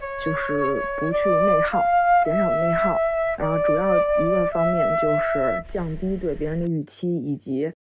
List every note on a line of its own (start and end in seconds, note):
0.00 1.11 C#5
1.11 1.68 D5
1.71 2.24 F5
2.24 3.38 E5
3.39 4.50 D5
4.50 5.63 E5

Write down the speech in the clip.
就是不去内耗，减少内耗，然后主要一个方面就是降低对别人的预期，以及